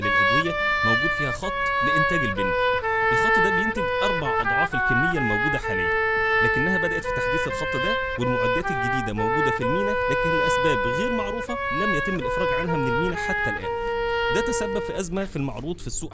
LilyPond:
\new Staff \with { instrumentName = "oboe" } { \time 4/4 \tempo 4 = 128 cis''4 d''2 cis''4~ | cis''4 b'4 a'2 | b'4 a'8 g'8 fis'4 gis'4 | a'2. b'4 |
c''4. b'4 g'4 a'8~ | a'8 b'2.~ b'8~ | b'8 cis''4. b'4 ais'4 | gis'4 ais'2. | }